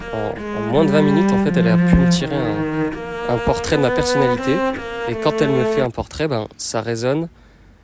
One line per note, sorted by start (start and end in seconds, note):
0.00 0.36 A#3
0.38 0.74 G#3
0.75 1.47 G3
1.47 2.20 F3
2.20 2.93 D#3
2.93 3.67 A#3
3.70 4.37 B3
4.37 4.74 C4
4.76 5.12 A#3
5.12 5.85 A3